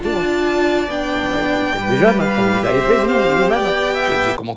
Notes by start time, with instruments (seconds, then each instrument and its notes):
0.00 cello D4, viola F4, violin D5 A5
0.86 cello B3, viola D4, violin G5
1.76 cello G3, viola G4, violin B4
2.20 violin F5
2.63 cello C4, violin C5 E5
3.07 violin F5
3.50 cello B3, violin D5 G5
3.93 violin E5